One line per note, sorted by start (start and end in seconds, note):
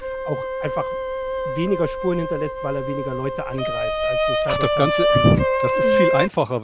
0.00 3.58 C5
3.58 4.47 D#5
4.47 5.36 D5
5.38 6.28 C5